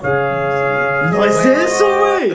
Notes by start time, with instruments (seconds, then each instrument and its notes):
0.00 tuba C#3, trombone G#4, horn C#5, trumpet F5
1.10 tuba G#3, trumpet D#5
1.16 horn C5
1.67 trombone F#4